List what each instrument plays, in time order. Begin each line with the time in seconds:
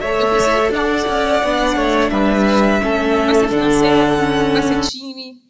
0.00 cello A3, viola A4, violin C#5 E5
0.70 cello D4, violin D5 F#5
1.07 cello C#4
1.43 cello B3, viola D4
1.75 cello A3, violin C#5
2.09 cello G3, violin B4 E5
2.81 cello A3, viola C#4, violin A4
3.50 cello D3, viola D4, violin F#5
4.18 viola C#4